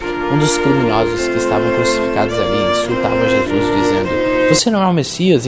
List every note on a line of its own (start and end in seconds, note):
0.00 1.16 A#3
0.00 1.16 D4
0.00 4.59 F4
0.00 1.15 A#4
1.16 2.32 A3
1.16 2.31 C4
1.16 2.28 C5
2.28 2.87 A#3
2.28 3.47 A#3
2.28 2.86 D5
2.87 3.45 C4
2.87 3.47 C5
3.45 4.59 A#2
3.45 4.03 D4
3.45 4.04 A#4
4.04 4.59 D#4
4.04 4.59 C5